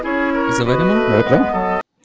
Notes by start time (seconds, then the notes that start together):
0.00 C#4 E4 G#4 C#5
0.33 A#4
0.62 B3 F#4 B4 D#5
0.92 A3
1.21 G#3 B3
1.52 F#3 A4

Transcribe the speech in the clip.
Ist er weitermachen? Ja, klar.